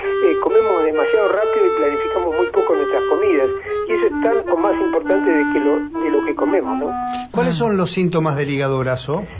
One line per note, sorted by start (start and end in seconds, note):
0.00 0.45 G4
0.46 0.90 A4
0.90 1.35 A#4
1.37 2.28 A4
2.28 2.51 A#4
2.52 2.70 A4
2.70 3.61 G4
3.64 3.87 G#4
3.87 4.09 F4
4.09 4.30 D4
4.30 4.41 G4
4.44 4.54 F4
4.54 4.99 E4
5.01 5.90 D4
5.90 6.35 E4
6.35 6.58 D4
6.60 6.82 C4
6.82 7.27 B3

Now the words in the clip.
eh, comemos demasiado rápido y planificamos muy poco nuestras comidas. Y eso es tan o más importante de, que lo, de lo que comemos, ¿no? ¿Cuáles son los síntomas del hígado graso?